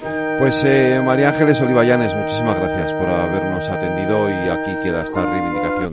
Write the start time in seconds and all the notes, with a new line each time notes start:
0.00 D#3 D#4 A#4 G5
4.44 D#4
5.13 D4 F4 F5
5.50 B4